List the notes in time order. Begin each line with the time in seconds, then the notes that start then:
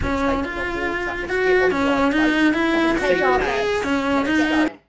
0.02 C#4
0.44 F4
1.29 F#4
1.71 C#4
2.12 D#4
2.53 E4
2.98 F#4
3.42 G#4
3.83 C#4
4.26 D#4